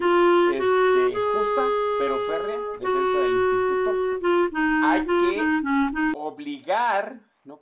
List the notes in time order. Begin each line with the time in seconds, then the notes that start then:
0.00 F4
0.57 F#4
1.11 G#4
2.81 F#4
4.20 F4
4.51 D#4
5.05 F4
5.34 D#4
5.62 C#4
5.92 D#4